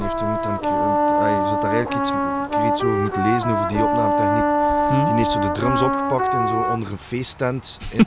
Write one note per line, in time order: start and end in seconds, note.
0.00 0.60 E4
0.60 1.84 D4
1.88 2.49 C#4
2.49 2.79 D4
2.79 3.10 G4
3.11 3.41 F#4
3.41 3.72 E4
3.73 5.58 D4
5.58 6.18 C#4
6.18 6.80 F#4